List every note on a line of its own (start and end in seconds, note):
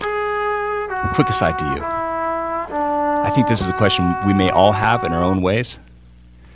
0.01 0.89 G#4
0.89 1.78 F#4
1.79 2.69 E4
2.69 3.59 D4
3.59 5.39 F#4